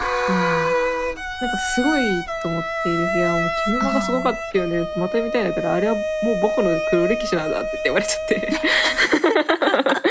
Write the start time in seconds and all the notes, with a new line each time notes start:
0.02 B4
1.16 F#5
2.27 E5
4.54 D#5